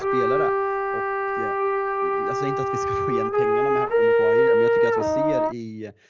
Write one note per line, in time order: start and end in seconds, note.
0.00 3.32 G4
3.32 3.88 G#4
3.89 4.98 A#4
4.98 5.52 D#4